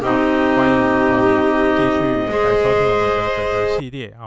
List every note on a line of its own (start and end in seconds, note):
0.00 2.28 C4
0.00 2.29 D#4
0.00 2.28 G4
0.00 3.80 D#5
2.28 3.80 G#3
2.28 3.80 G#4
2.28 3.80 C5